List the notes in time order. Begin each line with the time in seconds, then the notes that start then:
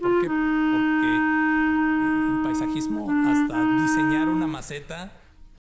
0.00 F4
0.25 D#4
3.03 D4
3.49 D#4